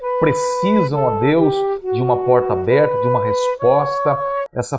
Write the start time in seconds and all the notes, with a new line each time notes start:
0.00 B4
0.89 A4
1.34 G4
1.79 F#4
2.67 B4
3.57 C#5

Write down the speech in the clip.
precisam, ó Deus, de uma porta aberta, de uma resposta, essa